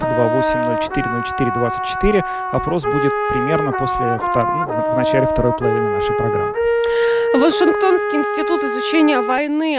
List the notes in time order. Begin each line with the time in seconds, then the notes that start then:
0.00 D#4
0.90 F#4
2.83 G#4
3.72 F#4
4.20 F4
4.68 D#4
5.60 G#4
6.54 A#4
7.49 G#4